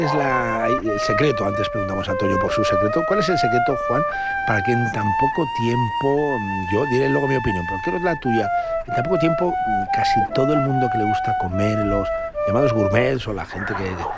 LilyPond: \new Staff \with { instrumentName = "flute" } { \time 4/4 \tempo 4 = 146 c''4. d''8 dis''4 d''4~ | d''4 c''4 d''4 dis''4 | f''4 d''4 g''2 | a''4 ais''2 a''4~ |
a''1 | g''8 f''8 e''8 f''8 e''4 fis''4 | g''4 e''4 fis''2 | e''2 d''2 | }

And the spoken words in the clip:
es la, el secreto? Antes preguntamos a Toño por su secreto. ¿Cuál es el secreto, Juan, para que en tan poco tiempo, mm, yo diré luego mi opinión, pero quiero la tuya, en tan poco tiempo mm, casi todo el mundo que le gusta comer, los llamados gourmets o la gente que,